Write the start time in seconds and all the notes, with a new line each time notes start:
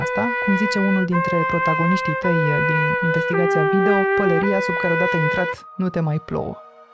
0.00 B4
1.12 C5
2.23 B4
3.33 G4
4.42 B4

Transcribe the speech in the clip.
asta, cum zice unul dintre protagoniștii tăi uh, din investigația video, pălăria sub care odată intrat nu te mai plouă.